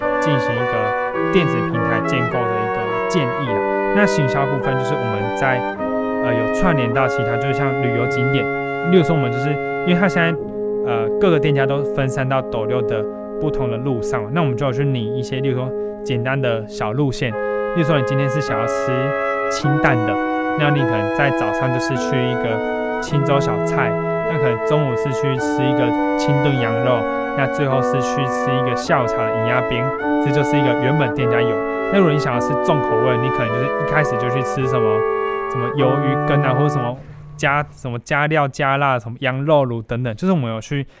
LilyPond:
<<
  \new Staff \with { instrumentName = "trumpet" } { \time 4/4 \tempo 4 = 52 d''4 cis''8 d''16 e''16 cis''4 b'4 | g''4 dis''4 f''2~ | f''4 dis''2.~ | dis''1 |
e''4 fis''4 gis''4 fis''4 | e''2 fis''2 | d''4 e''4 fis''4 e''4 | d''2 cis''4 d''4 | }
  \new Staff \with { instrumentName = "horn" } { \time 4/4 cis''8 b'4 ais'16 gis'16 ais'4 b'4~ | b'4 gis'2.~ | gis'1~ | gis'2. c''4 |
cis''4 b'2 a'4 | gis'4 a'4. b'8 cis''4 | b'4 a'2~ a'8 g'8 | fis'4 b'4 a'2 | }
  \new Staff \with { instrumentName = "trombone" } { \time 4/4 d'8 fis'8 g'8 cis'8 fis'8 e'8 d'8 dis'8 | e'8 d'8 dis'4 cis'2~ | cis'4 c'2.~ | c'2. gis'4~ |
gis'4 fis'4 e'4. dis'8 | e'2 d'4 cis'4 | fis'4 e'4 d'4 cis'4 | d'4 e'8 fis'8 g'4 fis'4 | }
  \new Staff \with { instrumentName = "tuba" } { \time 4/4 b4 e4 fis4 g4~ | g4 c'4 cis'4 cis4~ | cis4 gis2.~ | gis1 |
cis'4 dis'4 e'4 b4 | e4 a4 d'4 ais4 | b4 cis'4 d'4 a4 | b8 a8 gis4 a4 d4 | }
>>